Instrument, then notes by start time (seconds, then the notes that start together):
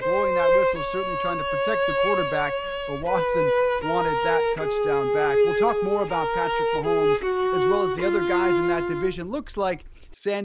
violin
0.00 C5
0.75 C#5
3.06 B4
3.81 A#4
4.58 G#4
6.09 A#4
6.83 G#4
7.22 F#4
8.00 F4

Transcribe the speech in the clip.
blowing that whistle, certainly trying to protect the quarterback. But Watson wanted that touchdown back. We'll talk more about Patrick Mahomes as well as the other guys in that division. Looks like San